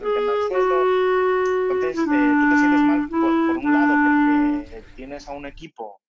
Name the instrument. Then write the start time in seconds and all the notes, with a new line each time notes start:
clarinet
0.00 G#4
0.50 F#4
1.93 E4
2.05 D4
3.08 E4
3.60 D4